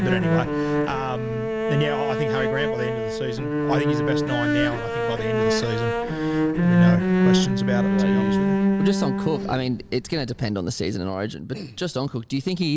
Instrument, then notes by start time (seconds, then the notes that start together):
cello
0.00 F#3
0.21 E3
0.44 D3
0.90 A3
3.39 D3
4.28 D4
4.75 A#3
5.17 A3
5.62 A#3
6.09 D#3
6.57 F3
6.99 F#3
7.45 G3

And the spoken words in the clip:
But anyway, um, then yeah, I think Harry Grant by the end of the season, I think he's the best nine now, and I think by the end of the season, there'll be no questions about it. What To be about honest with you, Well, just on Cook, I mean, it's going to depend on the season and origin, but just on Cook, do you think he